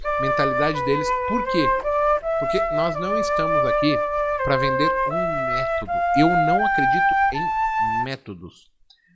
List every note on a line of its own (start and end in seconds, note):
0.03 0.73 D5
0.73 1.45 B4
1.45 1.81 C5
1.83 2.20 D5
2.22 2.94 E5
2.94 4.38 D5
4.38 5.10 C5
5.10 5.83 E5
5.87 6.58 F5
6.58 7.31 G5
7.33 8.06 A5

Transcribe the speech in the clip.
mentalidade deles. Por quê? Porque nós não estamos aqui para vender um método. Eu não acredito em métodos.